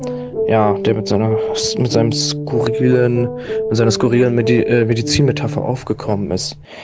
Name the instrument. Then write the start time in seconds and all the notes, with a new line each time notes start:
tuba
0.00 B3
0.34 A3
0.62 G3
1.24 A3
1.88 D3
2.49 A3
3.14 B3
3.46 A3
3.78 G3
4.40 A3
5.00 D3